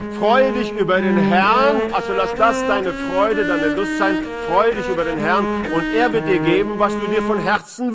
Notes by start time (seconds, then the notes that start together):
0.00 G#3
0.94 G3
1.44 A3
1.90 A#3
2.36 C4
2.84 C#4
3.31 D4
3.77 D#4
4.23 A#3
4.75 B3
4.98 A#3
5.17 G#3
5.66 D#4
6.13 D#3
6.59 G#3